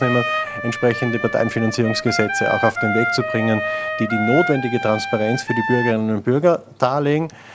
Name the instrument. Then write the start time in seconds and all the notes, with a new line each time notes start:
trumpet
0.00 D#5
0.45 D5
1.82 D#5
2.05 F5
2.28 G5
2.75 F5
3.19 D#5
4.09 F5
4.53 G5
5.46 A5